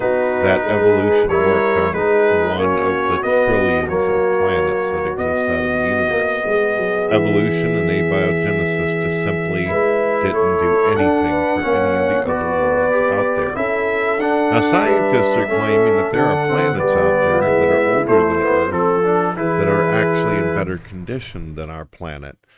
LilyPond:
<<
  \new Staff \with { instrumentName = "trumpet" } { \time 4/4 \tempo 4 = 93 b'2 cis''4 b'4 | cis''4 dis''4 cis''2 | dis''2. e''4~ | e''1 |
cis''4 fis''2 d''4~ | d''4 e''4 fis''4 e''4~ | e''4 fis''4 d''4 e''4 | c''4 a'4 b'2 | }
  \new Staff \with { instrumentName = "horn" } { \time 4/4 fis'4 gis'4 ais'4 gis'4 | fis'1~ | fis'2 gis'2~ | gis'2. b'4 |
a'4. b'8 cis''4 b'4~ | b'4 a'2 b'4 | a'2 g'8. f'16 e'4~ | e'4 a'4 gis'2 | }
  \new Staff \with { instrumentName = "trombone" } { \time 4/4 dis'2 e'4 dis'4 | cis'4 b4 ais2 | b1~ | b2. e'4~ |
e'4 d'4 cis'4 fis'4 | g'4 e'4 d'2 | cis'4 d'8 c'8 b2 | a8 b8 c'8 d'8 e'2 | }
  \new Staff \with { instrumentName = "tuba" } { \time 4/4 b4 gis4 g4 gis4 | ais4 b4 fis2 | b4. ais8 gis8 fis8 e4~ | e2. gis4 |
a4 d'4 ais4 b4~ | b4 cis'4 d'4 g4 | a4 d4 g4 gis4 | a4 f4 e2 | }
>>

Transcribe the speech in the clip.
that evolution worked on one of the trillions of planets that exist out in the universe. Evolution and abiogenesis just simply didn't do anything for any of the other worlds out there. Now, scientists are claiming that there are planets out there that are older than Earth that are actually in better condition than our planet.